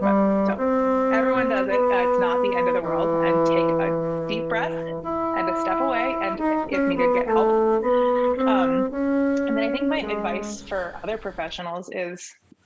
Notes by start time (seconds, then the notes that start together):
0.00 G3
0.57 C4
1.68 B3
2.82 E3
5.02 E4
6.38 D#4
6.70 C#4
6.95 B3
7.26 A3
7.81 B3
8.36 C4
8.90 C#4
10.00 G#3